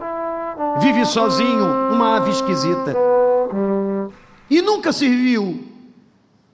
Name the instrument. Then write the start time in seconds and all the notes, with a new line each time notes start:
trombone
0.00 E4
0.57 D4
1.17 C4
2.90 B3
3.51 G3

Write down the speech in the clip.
vive sozinho, uma ave esquisita, e nunca serviu